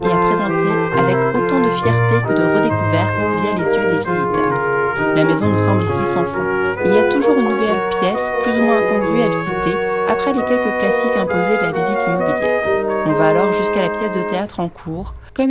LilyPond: <<
  \new Staff \with { instrumentName = "trumpet" } { \time 4/4 \tempo 4 = 133 c''1 | d''4 ais'4 c''2 | ais'4 c''8 cis''8 ais'2 | gis'2 ais'4 b'4 |
cis''2 dis''2 | cis''2. dis''4~ | dis''4 f''4 fis''8 f''8 dis''4~ | dis''8 cis''8 c''2. | }
  \new Staff \with { instrumentName = "horn" } { \time 4/4 a'4 g'8 a'8 ais'4 a'4 | ais'4 g'4 dis'2~ | dis'4 gis'2 g'4 | dis'4 f'4 fis'4 f'4 |
fis'4 ais'4 b'2~ | b'4 ais'2 b'4~ | b'2 cis''4. b'8 | ais'4 gis'2. | }
  \new Staff \with { instrumentName = "trombone" } { \time 4/4 f'4 g'4 f'8 e'8 f'4~ | f'4 dis'2 gis4 | ais4 f'2 dis'8 cis'8 | c'4 cis'2 b4 |
ais8 cis'8 fis'2 gis'4~ | gis'4 fis'2.~ | fis'4 gis'4 fis'4. gis'8 | dis'1 | }
  \new Staff \with { instrumentName = "tuba" } { \time 4/4 f4 e4 c4 f4 | ais,4 dis4 gis,4 gis4 | g4 f8 dis8 cis4 dis4 | gis,4 cis4 fis4 gis4 |
ais4 fis4 b8 ais8 gis8 fis8 | e4 fis2 b4 | ais4 gis4 ais4 b4 | g4 gis2. | }
>>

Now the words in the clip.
et à présenter avec autant de fierté que de redécouverte via les yeux des visiteurs. La maison nous semble ici sans fin. Il y a toujours une nouvelle pièce, plus ou moins incongrue, à visiter, après les quelques classiques imposés de la visite immobilière. On va alors jusqu'à la pièce de théâtre en cours, comme